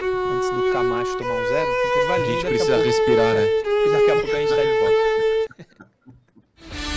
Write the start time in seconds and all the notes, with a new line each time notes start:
0.00 F#4
1.22 B4
2.45 A4
3.64 G#4
4.26 A4